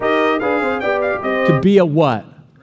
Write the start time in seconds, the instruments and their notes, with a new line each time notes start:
0.00 tuba D#4, trombone G4, horn A#4, trumpet D#5
0.39 tuba D4, trombone G#4, horn B4, trumpet F5
0.61 tuba C4, horn C5
0.80 tuba B3, trombone G4, horn D5, trumpet G5
1.01 trumpet F5
1.13 tuba G3
1.22 tuba C4, horn C5, trumpet D#5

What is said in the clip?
To be a what?